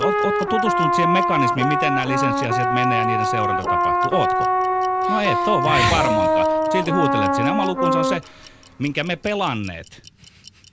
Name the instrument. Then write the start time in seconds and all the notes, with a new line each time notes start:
trombone
0.00 G#4
0.47 F#4
0.66 F4
1.59 F#4
2.06 C#4
2.49 F#4
3.65 F4
4.11 F#4
5.24 F4
5.96 D#4
6.86 C#4
7.74 C4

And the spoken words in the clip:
Oot, ootko tutustunut siihen mekanismiin, miten nämä lisenssiasiat menee ja niiden seuranta tapahtuu? Ootko? No et oo vai varmaankaan. Silti huutelet siinä. Oma lukunsa on se, minkä me pelanneet